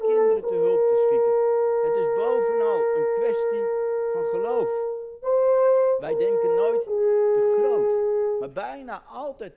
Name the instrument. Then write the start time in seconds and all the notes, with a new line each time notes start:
horn
0.00 A4
0.43 A#4
5.22 C5
6.07 A#4
6.86 G#4